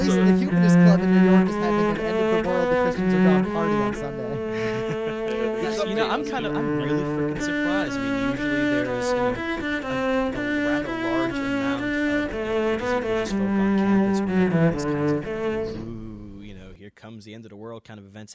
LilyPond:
\new Staff \with { instrumentName = "cello" } { \time 4/4 \tempo 4 = 122 fis4 f4 fis4 gis4 | a4 b4 fis4 gis4 | a1~ | a4 d2 d'4 |
cis'4 d'4 b4 e'8 d'8 | c'4 d'4 e'4 cis'4 | d'4 a4 b8 a8 g4~ | g4 fis8 e8 d4 a4 | }